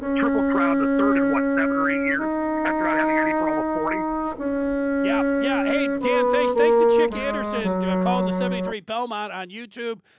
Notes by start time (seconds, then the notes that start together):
0.00 C#4
2.17 D#4
4.38 C#4
6.00 B3
6.54 A#3
7.09 G#3
7.63 F#3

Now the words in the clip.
triple crown, the third in what seven or eight years after not having any for almost forty. Yeah, yeah. Hey, Dan, thanks. Thanks to Chic Anderson uh, calling the 73 Belmont on YouTube.